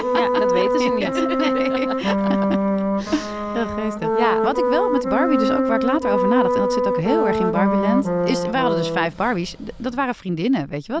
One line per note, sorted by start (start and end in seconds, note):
0.00 1.00 B3
1.03 2.02 C4
2.02 3.02 G3
3.04 4.00 G#3
4.00 4.50 A3
4.53 5.02 B3
5.02 6.00 C4
6.00 7.00 B3
7.03 7.52 A3
7.52 8.02 G3
8.03 8.53 F3
8.53 9.03 E3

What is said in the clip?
Ja, dat weten ze niet. Heel geestig. Ja, Wat ik wel met Barbie dus ook, waar ik later over nadacht, en dat zit ook heel erg in Barbieland, is, we hadden dus vijf Barbies. Dat waren vriendinnen, weet je wel.